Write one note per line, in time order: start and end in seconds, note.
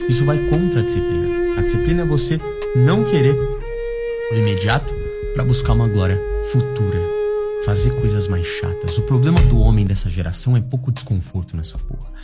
0.00 2.38 F4
2.39 3.59 G#4
3.61 4.81 A#4
4.81 9.87 G#4